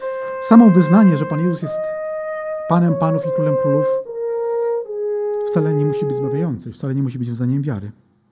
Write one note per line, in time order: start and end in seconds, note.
0.00 1.61 C5
1.62 2.84 D#5
2.85 3.22 C#5
3.22 4.03 C5
4.05 4.85 A#4
4.85 6.47 G#4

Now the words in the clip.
Samo wyznanie, że Pan Jezus jest Panem Panów i Królem Królów, wcale nie musi być zbawiające, wcale nie musi być wyznaniem wiary.